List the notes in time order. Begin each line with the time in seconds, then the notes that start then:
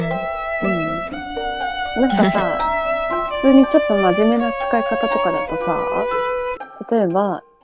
0.00 E5
1.12 F#5
2.21 E5
3.30 D5
4.39 C#5
5.47 B4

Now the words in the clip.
うん。うん。なんかさ、普通にちょっと真面目な使い方とかだとさ、例えば、